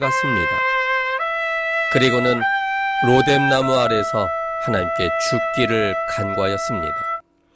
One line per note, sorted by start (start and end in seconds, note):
0.01 1.18 C5
1.18 2.38 E5
2.40 3.60 G5
3.61 7.21 E5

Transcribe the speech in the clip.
갔습니다. 그리고는 로뎀나무 아래서 하나님께 죽기를 간구하였습니다.